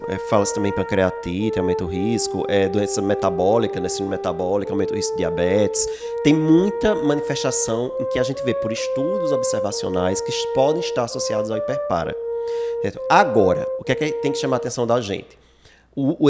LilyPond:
\new Staff \with { instrumentName = "horn" } { \time 4/4 \tempo 4 = 130 ais'2. a'4 | g'1~ | g'2 a'2~ | a'4 ais'2.~ |
ais'4 c''4 cis''4 c''4~ | c''4 ais'2. | c''4 d''4 ais'2 | c''2 ais'2 | }